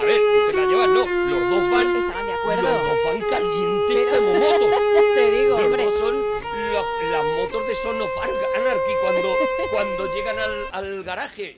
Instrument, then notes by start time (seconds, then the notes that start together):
violin
0.00 G#4
0.53 F#4
1.05 F4
2.13 A#4
3.19 G#4
6.42 A#4
7.50 C5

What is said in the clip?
A ver, tú te la llevas, no. Los dos van. Estaban de acuerdo. Los dos van calientes Pero- como motos. ya te digo, Los hombre. dos son los- las motos de Son of Anarchy cuando, cuando llegan al, al garaje.